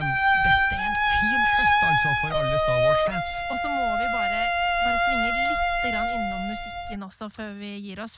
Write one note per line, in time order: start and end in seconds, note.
0.00 0.77 G5
0.77 2.30 G#5
2.30 3.08 D#5
3.11 6.96 F5